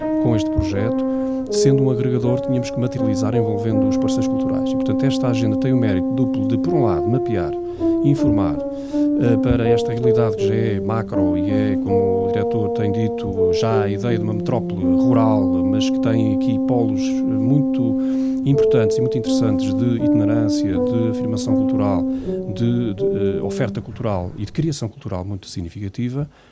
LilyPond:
\new Staff \with { instrumentName = "tuba" } { \time 4/4 \tempo 4 = 81 dis'4 c'4 gis4 cis'4 | c'8 ais8 c'2.~ | c'4 f'4. e'8 d'8 cis'8 | d'8 c'8 ais8 a8 g4 d'8 c'8 |
ais2 a8 g8 f4 | c'1~ | c'4 a4 c'4 d'4 | b4 c'4 fis4 g4 | }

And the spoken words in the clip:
com este projeto, sendo um agregador, tínhamos que materializar envolvendo os parceiros culturais. E, portanto, esta agenda tem o mérito duplo de, por um lado, mapear, informar, eh, para esta realidade que já é macro e é, como o diretor tem dito, já a ideia de uma metrópole rural, mas que tem aqui polos eh, muito importantes e muito interessantes de itinerância, de afirmação cultural, de, de uh, oferta cultural e de criação cultural muito significativa.